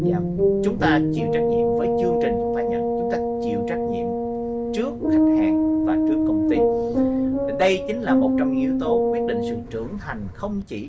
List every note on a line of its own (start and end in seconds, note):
0.00 0.36 F3
0.36 0.75 G3
0.79 1.15 D#3
1.15 5.00 A#3
5.03 6.55 D#4
6.55 6.93 A#3
6.93 7.31 C4
7.31 8.06 C#4
8.06 8.83 C4
8.84 9.61 A#3